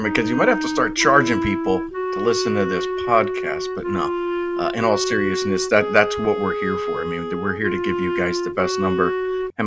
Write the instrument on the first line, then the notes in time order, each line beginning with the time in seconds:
clarinet
0.00 D#4
0.95 E4
1.90 F#4
3.81 F4
4.76 F#4
5.71 G#4
7.61 F4
8.54 F#4